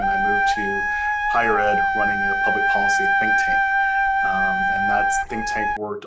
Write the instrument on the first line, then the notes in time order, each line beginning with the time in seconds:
flute
0.00 G5
0.52 G#5
1.55 G5
5.28 G#5